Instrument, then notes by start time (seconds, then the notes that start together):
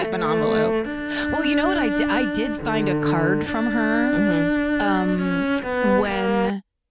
cello
0.00 A3
0.85 D4
2.61 D3
3.45 D4
5.18 C#4
5.62 B3
6.06 A#3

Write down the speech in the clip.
tape an envelope. well you know what i did i did find a card from her hmm um when